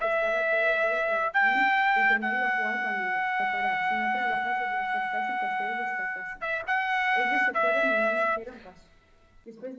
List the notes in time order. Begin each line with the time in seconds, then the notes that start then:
0.00 E5
1.33 G5
2.21 F#5
6.40 E5
6.66 F#5
7.54 E5